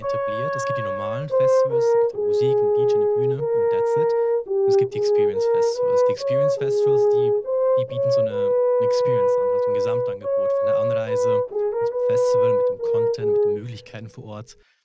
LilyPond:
\new Staff \with { instrumentName = "horn" } { \time 4/4 \tempo 4 = 141 cis''2. c''4 | ais'4 gis'2. | ais'2~ ais'8 g'4 gis'8~ | gis'8 ais'4 b'4 cis''4 gis'8~ |
gis'4. c''4 cis''4 b'8~ | b'1 | cis''2 b'4 gis'8 ais'8 | b'2 ais'4 gis'4 | }